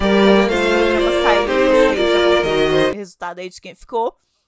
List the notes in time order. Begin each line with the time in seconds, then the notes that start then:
0.00 G3 G4 A#4 D5
0.47 A3 F4 C5 F5
0.99 A#3 D5
1.21 A#4
1.45 C4 D#4 G4 C5
1.70 A4
1.95 A#3 F4 A#4 D5
2.43 D#3 F#4 D#5
2.71 C5